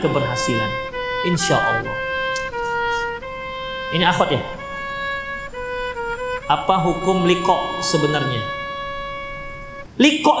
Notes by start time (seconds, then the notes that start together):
0.03 C5
0.92 B4
1.37 G4
1.84 C5
2.51 A#4
3.21 C5
4.57 C#5
5.52 B4
5.95 A#4
6.17 B4
6.41 C#5